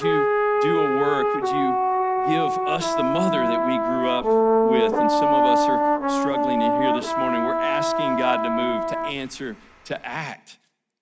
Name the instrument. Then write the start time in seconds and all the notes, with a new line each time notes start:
trombone
0.00 G#4
1.41 F#4
2.80 E4
4.21 A3
4.94 D4
5.99 C#4
6.31 D4
7.02 E4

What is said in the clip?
you do a work? Would you give us the mother that we grew up with? And some of us are struggling in here this morning. We're asking God to move, to answer, to act,